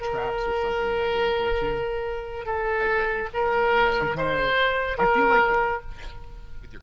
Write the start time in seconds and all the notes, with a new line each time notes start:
0.00 A#4
2.45 A4
3.33 A#4
4.17 C5
4.97 A#4